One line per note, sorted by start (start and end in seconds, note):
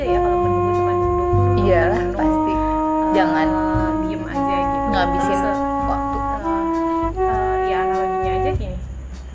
0.00 2.14 F4
2.14 4.28 D#4
4.28 6.40 C#4
6.40 7.11 E4
7.11 8.54 F#4